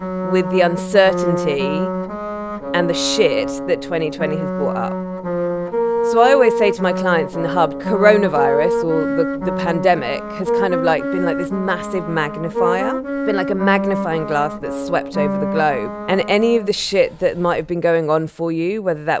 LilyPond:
\new Staff \with { instrumentName = "bassoon" } { \time 4/4 \tempo 4 = 115 fis2 f4 fis4 | gis4 cis2. | fis2 f4 ais4~ | ais4 fis4 cis4 fis4 |
ais4 cis'4 fis4 gis4 | ais8 c'8 cis'4 gis2 | ais8 c'8 cis'4 g4 gis4 | cis4 g4 gis2 | }